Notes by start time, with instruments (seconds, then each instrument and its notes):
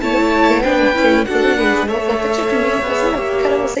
0.00 cello A3, viola E4, violin C#5 A5
0.62 cello B3, viola D4, violin B4 G5
0.93 cello C#4, viola E4
1.24 cello D4, viola F#4, violin A4 F#5
1.57 viola G#4, violin B4
1.87 cello A3, viola A4, violin C#5 E5
2.50 cello C#4
2.81 cello B3, viola G#4
3.14 cello A#3, viola G4